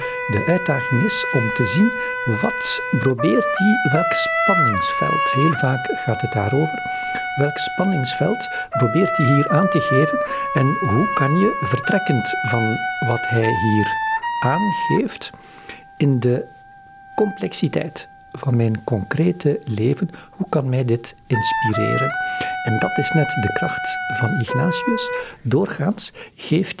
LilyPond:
\new Staff \with { instrumentName = "trumpet" } { \time 4/4 \tempo 4 = 76 b'1 | d''8 fis''8 e''4 cis''4 fis''4~ | fis''2. e''4 | d''4 cis''2 fis''4~ |
fis''4 a''4 ais''4 g''4~ | g''1~ | g''2. a''8 e''8 | fis''2. b'4 | }